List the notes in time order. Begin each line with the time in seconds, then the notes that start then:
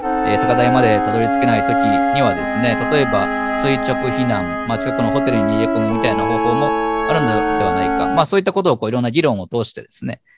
0.00 C4 D#4 A4 F#5
0.60 G#4
1.17 C#4 F5
2.34 G#3 C4 D#5
4.71 C#4 E5
5.30 E4
5.87 A3 C#5 G#5
7.07 D#4 F#5
7.67 C#4